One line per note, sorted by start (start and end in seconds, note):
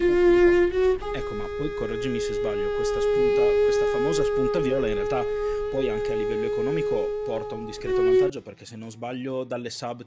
0.00 0.71 F4
0.71 0.96 F#4
1.00 7.83 G#4
7.84 8.30 F#4